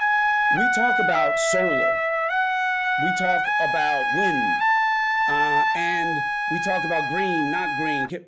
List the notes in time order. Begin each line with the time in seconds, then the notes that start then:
0.00 G#5
0.57 F#5
1.14 E5
2.29 F#5
3.45 G#5
4.60 A5
5.75 G#5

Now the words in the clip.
we talk about solar, we talk about wind, uh, and we talk about green, not green.